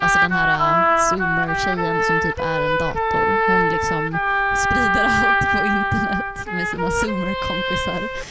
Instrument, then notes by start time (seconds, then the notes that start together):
oboe
0.00 G4
0.30 F#4
0.57 E4
1.18 F#4
1.47 G4
1.76 A4
2.37 B4
2.94 A4
4.11 G4
6.46 G#4
6.77 A#4
7.06 C5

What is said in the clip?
Alltså den här uh, Zoomer-tjejen som typ är en dator. Hon liksom sprider allt på internet med sina Zoomer-kompisar.